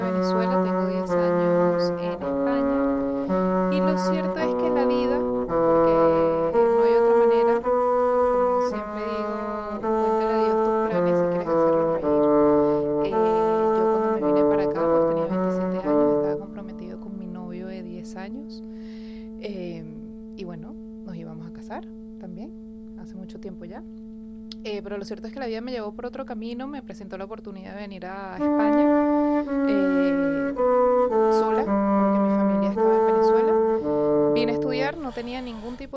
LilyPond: \new Staff \with { instrumentName = "bassoon" } { \time 4/4 \tempo 4 = 55 fis4 f4 cis4 fis4 | b,4 e4 ais4 b4 | gis4 a4 f8 e8 d4 | a4 d8 e8 fis8 d8 a4~ |
a1~ | a1~ | a2 d'4 cis'4 | b8 a8 g4 a4 d4 | }